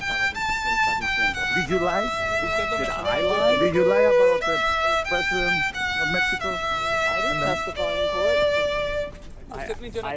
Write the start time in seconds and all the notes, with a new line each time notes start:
0.00 G5
0.34 A5
1.01 G5
1.34 F#5
1.69 E5
3.04 D5
3.73 B4
4.41 E5
5.04 G5
5.74 F#5
6.40 E5
7.75 D5